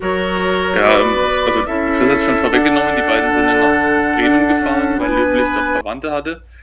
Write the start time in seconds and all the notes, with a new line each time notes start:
0.00 F#3 F#4 A#4 C#5
0.83 B3 B4 D5
1.66 C#4 E4 A4 E5
2.48 D4 F#5
3.32 D3
4.20 D4
4.60 C#4
4.98 B3 B4 G#5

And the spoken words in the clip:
Ja, ähm, also Chris hat es schon vorweggenommen, die beiden sind dann nach, nach Bremen gefahren, weil Löblich dort Verwandte hatte